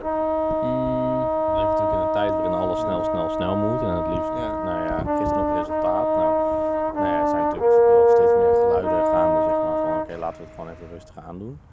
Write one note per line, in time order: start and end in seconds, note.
0.00 5.04 D#4
5.04 5.68 D4
5.68 6.93 D#4
6.93 7.56 D4
7.58 8.82 A#3
8.82 10.08 D#4